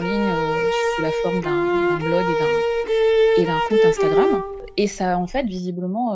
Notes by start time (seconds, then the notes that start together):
0.00 A#4
1.43 F4
2.00 A#4
2.87 A4
3.44 A#4
3.70 A4
3.96 G4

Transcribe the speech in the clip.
ligne sous la forme d'un blog et d'un et d'un compte Instagram. Et ça a en fait visiblement